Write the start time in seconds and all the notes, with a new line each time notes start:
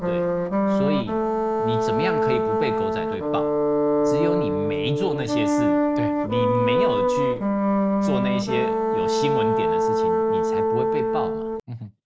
0.00 F3
0.50 G3
1.06 A3
3.19 D3
5.26 D4
6.29 B3
7.39 G3
8.45 A3